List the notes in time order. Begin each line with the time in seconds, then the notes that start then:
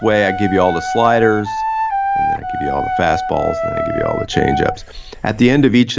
0.00 F#5
1.44 A5
1.90 G5
2.40 F#5
3.32 E5
4.30 F#5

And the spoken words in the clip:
way, I give you all the sliders, and then I give you all the fastballs, and then I give you all the changeups. At the end of each